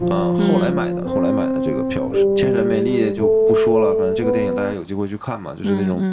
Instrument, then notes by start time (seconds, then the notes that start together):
tuba
0.00 F3
1.03 C4
2.11 G3
3.17 A3
4.21 B3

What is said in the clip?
嗯，后来买的，后来买的这个票是《天使爱美丽》就不说了，反正这个电影大家有机会去看嘛，就是那种、嗯嗯。